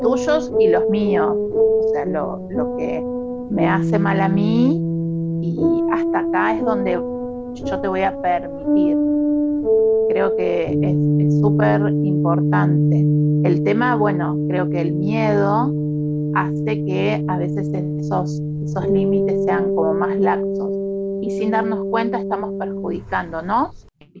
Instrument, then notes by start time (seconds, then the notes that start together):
tuba
0.00 B3
0.52 A3
1.00 G#3
1.54 A3
2.03 F#3
2.54 B3
3.54 E3
5.60 E4
6.59 B3
7.62 C#4
8.63 D4
9.62 A3
10.67 D3
18.82 G3